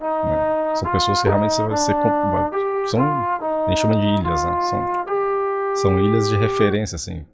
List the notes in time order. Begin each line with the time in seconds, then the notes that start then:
0.00 D#4
0.84 F4
1.28 D#4
1.70 D4
2.52 G4
2.98 F4
3.40 D#4
4.24 F4
5.06 G4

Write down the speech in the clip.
Né? São pessoas que realmente você, você, são, gente chama de ilhas, né? São, são ilhas de referência, assim.